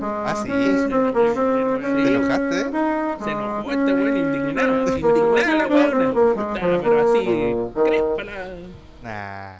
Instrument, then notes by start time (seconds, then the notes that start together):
bassoon
0.00 G#3
0.46 C#4
0.90 C4
1.13 A#3
1.34 C4
1.80 C#4
2.72 D#4
3.19 G#3
3.64 C#4
4.54 C4
5.01 A#3
5.45 D#4
5.68 D4
5.91 C4
6.14 A#3
6.35 G#3
6.60 F3
6.82 A#3
7.23 A#2
7.74 D#3